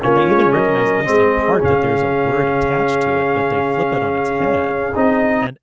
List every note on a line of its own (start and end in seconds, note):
0.00 0.29 A#3
0.00 1.04 C#4
0.00 0.53 F4
0.00 0.52 C#5
0.29 0.54 G#3
0.52 1.07 F#3
0.52 1.07 A#4
0.52 1.59 D#5
1.04 1.60 G#3
1.04 1.58 C4
1.04 5.47 G#4
1.58 4.39 C#3
1.58 4.93 C#4
1.58 4.97 F5
4.39 4.93 C#4
4.95 5.47 C4
4.95 5.47 D#4
4.95 5.47 D#5